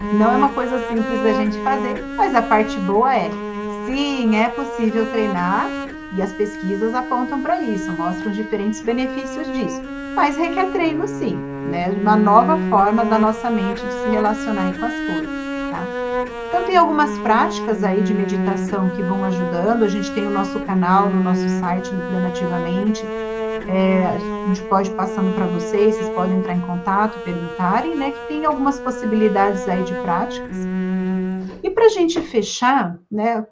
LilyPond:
\new Staff \with { instrumentName = "cello" } { \time 4/4 \tempo 4 = 61 gis8 ais8 c'8 gis8 cis'4 gis4 | ais4 c'8 cis'8 dis'2~ | dis'4 c'4 cis'4 cis4 | fis4 gis8 ais8 b8 cis'8 dis'8 cis'8 |
b8 ais8 gis4 fis4 b4 | cis'4 fis4 b4~ b16 a8. | gis4 a2 ais4~ | ais4 b2 fis4 | }